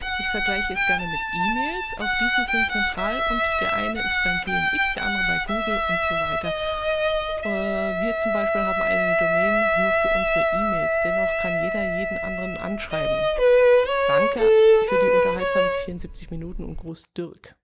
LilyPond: \new Staff \with { instrumentName = "violin" } { \time 4/4 \tempo 4 = 121 fis''4. g''8 a''2 | fis''4 g''8 fis''8 e''2 | fis''4 g''4 fis''4 e''4~ | e''4 dis''2 e''4~ |
e''1~ | e''1~ | e''2 dis''4 b'4 | cis''4 a'4 b'4 cis''4 | }